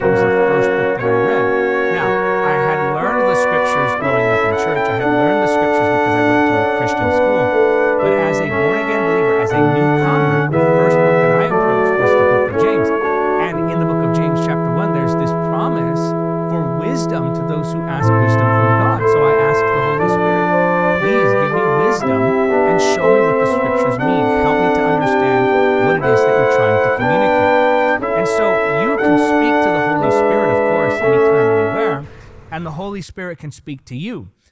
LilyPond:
<<
  \new Staff \with { instrumentName = "trumpet" } { \time 4/4 \tempo 4 = 60 fis'4 cis''2 d''4 | e''8 fis''16 g''16 fis''2. | e''4. fis''4 e''4 d''8~ | d''8 cis''4 b'2~ b'8~ |
b'2 a'4 c''4 | d''2 e''2 | fis''4 g''4 fis''4 g''4 | e''4 fis''4 e''2 | }
  \new Staff \with { instrumentName = "horn" } { \time 4/4 cis'4 fis'4 ais'4 b'4 | a'2. b'4~ | b'8 a'2 gis'4 fis'8~ | fis'8 e'8 fis'8 gis'2~ gis'8~ |
gis'2 e'4 a'4~ | a'8 c''8 b'8 a'8 g'4 c''8 b'8 | a'4 g'4 c''4 b'4 | a'2 b'4 a'4 | }
  \new Staff \with { instrumentName = "trombone" } { \time 4/4 ais4 cis'4 fis'2 | e'4 d'2.~ | d'8 cis'4 d'8 cis'8 b4 a8 | b8 cis'8 d'8 e'2~ e'8~ |
e'2 c'4 e'4 | d'4 g'8 f'8 e'8 d'8 c'4 | d'2 e'4 d'4 | e'4 d'2 cis'4 | }
  \new Staff \with { instrumentName = "tuba" } { \time 4/4 fis4 ais4 fis4 b4 | cis'4 d'4. cis'8 b8 a8 | g8 a4 d4 e4 fis8 | gis8 a4 e2~ e8~ |
e2 a,4 a4 | f4 g4 c'8 b8 a8 b8 | c'4. b8 a4 b4 | cis'4 d'4 gis4 a4 | }
>>